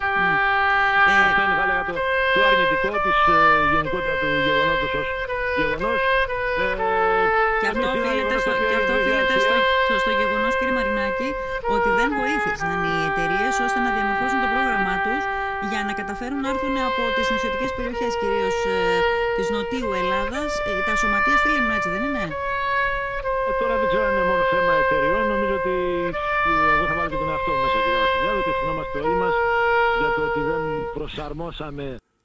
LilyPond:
\new Staff \with { instrumentName = "oboe" } { \time 4/4 \tempo 4 = 62 g'2 c''4 d''4 | c''4. b'8 c''8 b'8 a'4 | c''1 | ais'8 gis'8 g'2.~ |
g'4 c''4. ais'4.~ | ais'8 c''8 d''2 cis''4 | c''2. d''4 | c''2 ais'2 | }